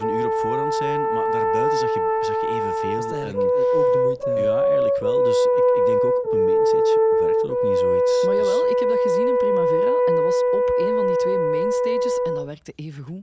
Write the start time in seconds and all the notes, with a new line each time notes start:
0.00 A4
3.34 B4
4.19 C#5
5.01 B4
6.23 A4
7.48 B4